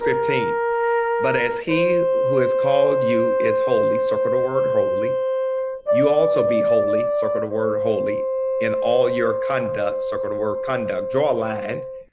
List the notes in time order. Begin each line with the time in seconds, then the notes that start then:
0.00 A#4
1.67 C5
5.85 D5
7.50 C5